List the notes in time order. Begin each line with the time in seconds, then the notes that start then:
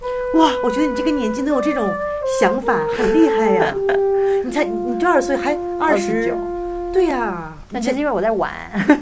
0.01 B4
1.48 D5
2.22 C5
2.63 A#4
2.96 A4
3.72 G4
4.47 F4